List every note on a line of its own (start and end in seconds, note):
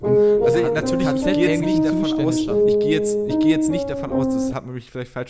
0.03 0.40 G#3
0.40 0.81 A#3
0.82 1.21 C4
1.21 1.62 D4
1.62 2.44 D#4
2.48 3.29 G#3
3.29 3.69 D#4
3.69 4.10 C#4
4.11 4.52 C4